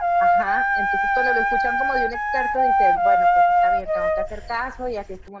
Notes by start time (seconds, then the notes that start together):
0.00 F5
0.45 G5
2.12 G#5
2.56 G5
2.96 F5
3.85 D#5